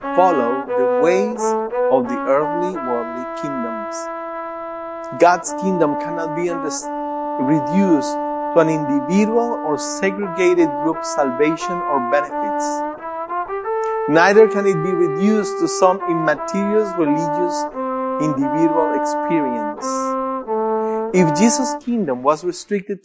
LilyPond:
\new Staff \with { instrumentName = "trombone" } { \time 4/4 \tempo 4 = 88 cis'4 b4 a8 b8 cis'8 d'8 | e'1 | d'4. cis'8 d'2~ | d'2. e'8 d'8 |
e'4 f'4 d'4 e'8 f'16 g'16 | a'4 g'2~ g'8 f'8 | e'4 d'4 c'4 d'4~ | d'4 c'4 a4 d'4 | }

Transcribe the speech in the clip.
follow the ways of the earthly worldly kingdoms. God's kingdom cannot be reduced to an individual or segregated group salvation or benefits. Neither can it be reduced to some immaterial religious individual experience. If Jesus' kingdom was restricted